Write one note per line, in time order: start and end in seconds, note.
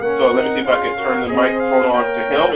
0.00 0.31 A#3
0.00 0.33 C#4
0.00 0.64 A#4
0.00 0.64 F#5
0.31 0.61 C4
0.31 0.64 D#4
0.61 1.25 C#4
0.61 0.96 F4
0.61 1.27 F5
0.68 0.97 G#4
0.97 1.26 F#4
0.97 1.29 A#4
1.26 1.91 C4
1.26 1.90 G#4
1.26 1.92 C5
1.26 1.59 D#5
1.59 1.91 F5
1.91 2.53 A#3
1.91 2.53 A#4
1.91 2.53 C#5
1.91 2.53 G5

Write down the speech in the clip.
So let me see if I can turn the microphone on to him.